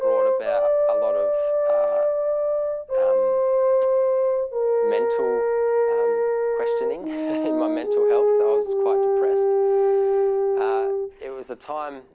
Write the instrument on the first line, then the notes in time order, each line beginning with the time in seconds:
horn
0.00 C5
0.44 D5
2.89 C5
4.51 A#4
7.00 D#4
7.82 G#4
8.65 G4